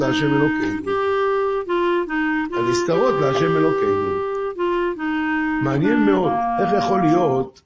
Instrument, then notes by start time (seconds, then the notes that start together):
clarinet
0.00 D#4
0.84 G4
1.66 F4
2.06 D#4
2.49 F4
2.90 G4
4.55 F4
4.95 D#4
5.79 D4
6.21 A#3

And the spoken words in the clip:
להשם אלוקינו. הנסתרות להשם אלוקינו. מעניין מאוד, איך יכול להיות